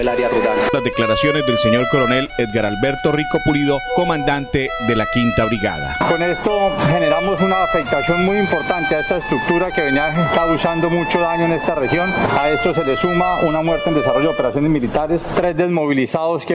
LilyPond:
\new Staff \with { instrumentName = "violin" } { \time 4/4 \tempo 4 = 132 b'2 cis''4 d''4 | e''4 fis''2.~ | fis''2~ fis''16 e''4.~ e''16~ | e''16 fis''2 d''4.~ d''16~ |
d''16 e''4 f''4 g''4.~ g''16~ | g''16 a''4 g''4 e''4 a''8.~ | a''2 g''4 f''4 | e''2 d''2 | }